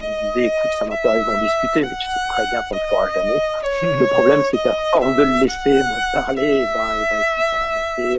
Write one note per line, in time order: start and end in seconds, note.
0.00 0.90 D#5
0.90 1.81 E5
1.82 2.72 F#5
2.72 3.62 D#5
3.62 4.53 C#5
4.53 4.98 D#5
5.01 5.47 E5
5.47 6.36 F#5
6.36 8.17 E5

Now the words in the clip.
lui disais écoute ça m'intéresse d'en discuter mais tu sais très bien qu'on ne le fera jamais le problème c'est qu'à force de le laisser me parler et eh ben, et eh ben écoute on a monté